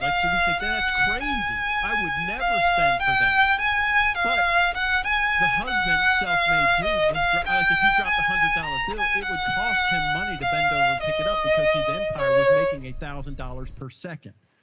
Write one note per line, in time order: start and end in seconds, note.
0.00 0.59 F5
0.60 1.19 F#5
1.20 2.38 G#5
2.40 2.99 F5
2.99 3.58 G5
3.58 4.14 G#5
4.14 4.74 F5
4.74 5.03 F#5
5.03 5.63 G#5
5.66 6.26 F#5
6.26 6.82 F5
6.82 7.11 D#5
7.14 7.44 F5
7.45 8.04 G5
8.04 8.62 G#5
8.62 8.92 A#5
8.97 9.21 G#5
9.21 10.40 F#5
10.41 11.00 F5
11.00 12.18 D#5
12.18 12.77 C#5